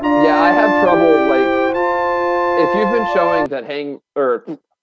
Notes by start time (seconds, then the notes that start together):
0.00 D4 F4 D5 A#5
0.43 A5
0.86 E4 G4 G5
1.34 C5
1.74 F4 A5
3.07 D5